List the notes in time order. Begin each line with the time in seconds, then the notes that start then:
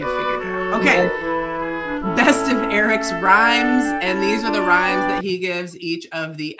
0.00 B3 F#4 B4 D5
0.39 F#3 A4 C#5
0.79 D#3 B4
1.18 E3 E4
1.59 G#4
1.84 D4
2.00 A2 C#4 E4 A4
2.79 A3 A4 E5
3.20 D4 F#5
3.83 G5
4.02 C#4 E4 A5
4.43 D4 F4 D5
4.81 B3 D4 G5